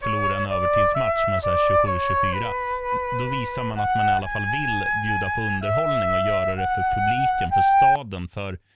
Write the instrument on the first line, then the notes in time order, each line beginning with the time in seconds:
flute
0.01 C#5
0.49 D5
0.94 E5
1.42 D5
1.86 C#5
2.32 B4
3.74 F#5
4.23 G#5
5.61 E5
6.55 F#5
7.50 G5